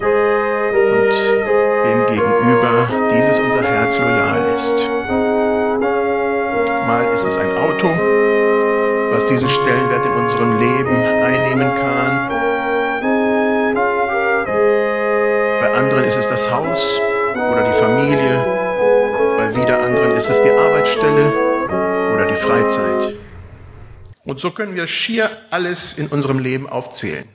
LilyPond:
<<
  \new Staff \with { instrumentName = "trumpet" } { \time 4/4 \tempo 4 = 83 dis''2. cis''4 | dis''4 f''4 fis''2 | f''2 dis''2~ | dis''4 cis''2 dis''4 |
f''4 g''4 gis''4 f''4 | dis''2. e''4 | fis''4 gis''2 dis''4 | e''4 cis''4 dis''2 | }
  \new Staff \with { instrumentName = "horn" } { \time 4/4 c''4 ais'4 c''4 ais'4 | gis'2 ais'4 gis'4~ | gis'4 ais'2 gis'4~ | gis'1~ |
gis'4 ais'4 gis'4. ais'8 | c''2. gis'4 | b'2. fis'4 | gis'4 e'4 a'4 gis'8 fis'8 | }
  \new Staff \with { instrumentName = "trombone" } { \time 4/4 gis'4 ais'4 gis'4 f'4 | dis'4 cis'2 dis'4 | cis'2. c'4~ | c'4 f'2 dis'4 |
cis'2 dis'4 f'8 g'8 | gis'2. e'4 | dis'4 e'4 b8 cis'8 dis'8 cis'8 | b4 a8 b8 cis'4 c'4 | }
  \new Staff \with { instrumentName = "tuba" } { \time 4/4 gis4 g4 gis4 ais4 | c'4 cis'4 ais4 c'4 | cis'4 ais4 fis4 gis4~ | gis4 cis2 c'4 |
cis'4 ais4 c'4 cis'4 | gis2. cis'4 | b8 a8 gis8 fis8 gis8 a8 b8 a8 | gis4 a4 fis4 gis4 | }
>>